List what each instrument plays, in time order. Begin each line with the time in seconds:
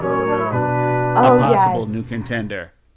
0.00 tuba F#3, trombone C#4, horn A#4, trumpet C#5
0.26 trombone D4
0.38 trombone E4
0.51 tuba B2, trombone D4, horn F#4, trumpet B4